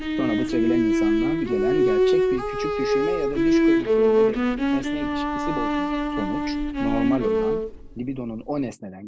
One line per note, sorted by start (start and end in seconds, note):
0.00 0.48 D#4
0.50 1.45 E4
1.45 2.38 F#4
2.38 3.34 G#4
3.35 3.83 E4
3.85 4.33 A3
4.34 4.58 B3
4.58 4.82 C#4
4.83 6.74 D4
6.74 7.19 C#4
7.19 7.67 A3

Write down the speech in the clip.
Sonra bu sevilen insandan gelen gerçek bir küçük düşürme ya da düş kırıklığı nedeniyle nesne ilişkisi bozuldu. Sonuç, normal olan libidonun o nesneden